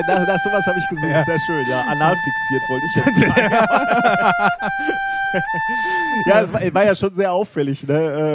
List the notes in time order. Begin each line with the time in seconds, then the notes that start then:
0.00 G5
0.95 A5
3.64 F5
4.57 G5
5.45 A5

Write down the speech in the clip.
Nach, nach sowas habe ich gesucht. Ja. Sehr schön. Ja, anal fixiert wollte ich jetzt sagen. ja, es war, war ja schon sehr auffällig, ne?